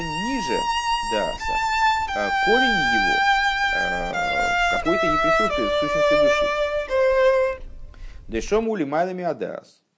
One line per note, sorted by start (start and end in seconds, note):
0.00 1.38 A#5
1.39 2.07 A5
2.07 4.13 G5
4.13 4.82 F5
4.85 5.49 E5
5.49 6.87 D5
6.88 7.57 C5